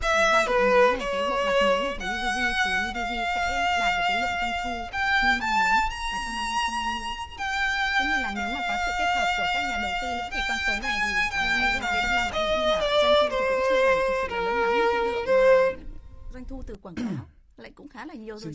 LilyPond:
\new Staff \with { instrumentName = "violin" } { \time 4/4 \tempo 4 = 122 e''4 b'4 cis''2 | fis''2 f''2~ | f''2 g''4 a''4 | ais''2. g''4~ |
g''4 f''2.~ | f''4 g''4 gis''4 g''4 | f''4 dis''4 d''4 c''4~ | c''4 ais'2 c''4 | }